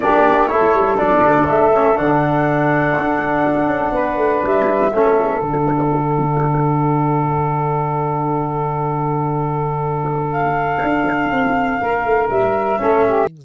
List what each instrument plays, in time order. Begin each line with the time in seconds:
0.00 tuba A#3, trombone D4, saxophone G4, flute D5
0.47 tuba A3, trombone E4, saxophone A4, flute C#5
0.74 tuba G3
0.97 tuba F#3, trombone D4, flute D5
1.20 tuba D3
1.48 tuba A3, flute E5
1.74 trombone C#4
1.95 tuba D3, trombone D4, flute F#5
2.97 tuba D4
3.66 tuba C#4
3.91 tuba B3, saxophone B4
4.16 tuba A3
4.44 tuba G3, flute E5
4.92 tuba A3, trombone C#4, saxophone A4
5.40 tuba D3, trombone D4, flute F#5
10.31 flute F5
10.82 tuba D4
11.31 tuba C4
11.80 tuba A#3, saxophone A#4
12.05 tuba A3
12.29 tuba G3, flute E5
12.78 tuba A3, trombone C#4, saxophone A4
13.06 saxophone G4